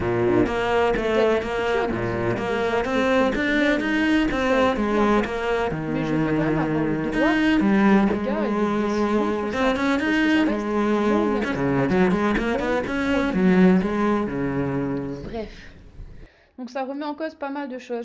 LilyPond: \new Staff \with { instrumentName = "cello" } { \time 4/4 \tempo 4 = 126 ais,4 ais4 a4 ais4 | ais,4 ais4 c'4 d'4 | dis'4 c'4 gis4 ais4 | dis2. dis'4 |
g4 gis2. | c'8 cis'8 dis'4 gis2 | cis'16 cis8. fis8 gis8 ais8 b8 cis'4 | fis4 gis4 cis2 | }